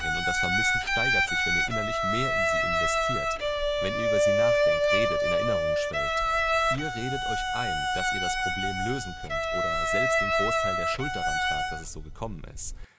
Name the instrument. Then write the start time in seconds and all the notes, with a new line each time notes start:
violin
0.00 F#5
0.86 G5
1.27 F#5
1.69 E5
3.40 D5
5.92 E5
6.78 F#5
9.29 E5
10.99 F#5